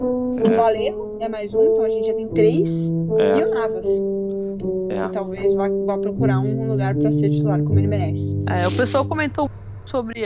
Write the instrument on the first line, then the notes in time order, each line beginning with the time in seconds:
tuba
0.00 B3
0.38 A3
0.74 G#3
1.52 A3
2.31 E3
3.08 A3
3.83 G3
4.61 F#3
5.39 G3
6.18 C3
6.92 D3
7.69 G2